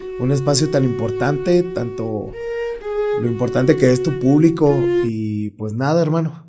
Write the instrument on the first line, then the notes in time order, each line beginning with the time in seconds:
viola
0.00 F#4
2.33 A#4
2.81 G#4
3.24 F#4
4.67 F4